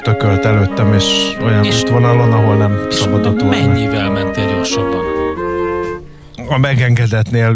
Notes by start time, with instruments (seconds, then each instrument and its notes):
0.00 viola C#4, bassoon C#4, horn G#4, trumpet F5
0.68 bassoon G3, horn A#4, trumpet D#5
1.34 bassoon G#3, viola C4, horn G#4
2.02 bassoon A#3, viola C#4
2.36 horn G4
2.66 bassoon C4, viola D#4, horn G#4
3.35 bassoon C#4, viola C#4, trumpet F5
4.02 bassoon G3, horn A#4, trumpet D#5
4.34 bassoon A3, viola C4, horn C5
4.67 bassoon A#3, viola C#4, horn F4, trumpet C#5
5.02 viola D#4, horn G4
5.35 bassoon F3, viola F4, horn A4, trumpet C5